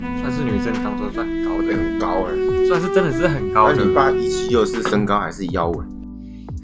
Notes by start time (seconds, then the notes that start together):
0.00 B3
1.14 E4
2.26 F#4
2.81 G4
3.10 E4
3.36 F#4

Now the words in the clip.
算是女生当中算很高的，很高哎、算是真的是很高的。那你爸一七六是身高还是腰围？